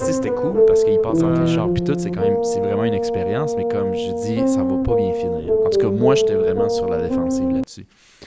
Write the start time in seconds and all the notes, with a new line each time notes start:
0.00 C4
0.26 B3
0.54 A3
1.09 E3
1.63 F3
2.18 A#3
4.36 C4
4.87 A#3
5.47 A3
5.71 G3
6.00 A3
6.56 A#3
7.09 C4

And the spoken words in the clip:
C'était cool parce qu'il passe entre les Ouais. chars. Puis tout, c'est quand même. C'est vraiment une expérience. Mais comme je dis, ça va pas bien finir. En tout cas, moi, j'étais vraiment sur la défensive là-dessus.